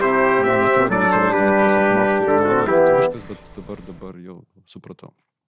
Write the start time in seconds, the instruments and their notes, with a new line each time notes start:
0.00 bassoon C3, trombone E4, trumpet G4 C5
0.43 bassoon C4, trombone C4, trumpet E5
0.88 bassoon F#3, trombone D4, trumpet A4 D5
1.12 trumpet C5
1.31 bassoon G3, trumpet G4 B4
2.24 bassoon D3, trumpet A4
2.43 trombone C4, trumpet F#4
2.66 bassoon E3, trombone B3, trumpet E4 G4